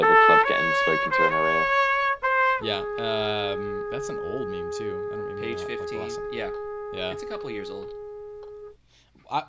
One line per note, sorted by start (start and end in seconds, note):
0.01 0.44 A4
0.44 1.09 C#5
1.10 1.30 C5
1.30 2.17 C#5
2.22 2.61 C5
2.61 8.74 G#4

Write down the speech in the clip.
at the club getting spoken to in her ear. Yeah, um, that's an old meme too. I don't remember Page that, fifteen. last time. yeah, Yeah. it's a couple years old. I,